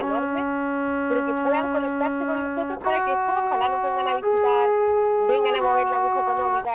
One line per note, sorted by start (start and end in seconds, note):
0.00 2.79 C#4
2.84 4.22 F#4
4.22 5.60 G#4
5.60 6.64 F#4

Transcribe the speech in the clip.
enorme, pero que puedan conectarse con nosotros para que después ojalá nos vengan a visitar, vengan a mover la aguja económica